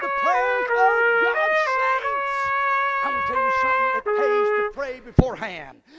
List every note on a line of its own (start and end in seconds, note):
0.00 0.33 C#5
0.33 0.67 B4
0.68 1.34 A#4
1.34 1.66 D#5
1.66 2.00 C5
2.02 3.34 C#5
3.34 4.01 C5
4.06 4.72 G#4